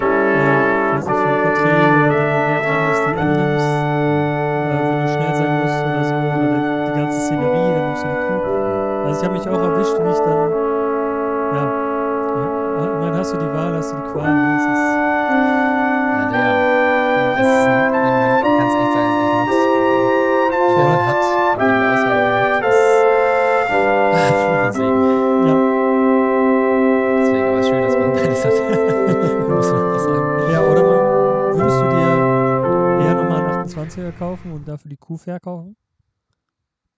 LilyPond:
<<
  \new Staff \with { instrumentName = "trumpet" } { \time 4/4 \tempo 4 = 57 a'4 d''4 e''4 fis''4~ | fis''1 | e''1~ | e''4. fis''2 g''8~ |
g''4 a''8 ais''2 a''8~ | a''8 g''4 f''2 e''8~ | e''1 | d''2 e''4 a'4 | }
  \new Staff \with { instrumentName = "horn" } { \time 4/4 e'4 a'2.~ | a'2. b'4~ | b'4 a'2.~ | a'2.~ a'8 b'8~ |
b'8 c''4 d''4 c''4. | d''8 e''8 d''8 c''4 b'4 g'8~ | g'2. a'4~ | a'4 g'2 f'4 | }
  \new Staff \with { instrumentName = "trombone" } { \time 4/4 cis'4 d'4. cis'8 d'4~ | d'1~ | d'4 cis'8 d'8 cis'2~ | cis'4. d'2~ d'8~ |
d'8 e'4 f'4 g'4 f'8~ | f'8 g'4 a'4 d'4 c'8~ | c'1~ | c'4 b4 c'2 | }
  \new Staff \with { instrumentName = "tuba" } { \time 4/4 g4 fis8 d8 a4 d4~ | d2 d'4 b4 | g4 a2.~ | a4. d'4 c'4 b8~ |
b8 c'4 d'4 e'4 f'8~ | f'8 c'8 b8 a4 g4 c'8~ | c'2~ c'8 b8 a8 g8 | f8 d8 g4 c4 f4 | }
>>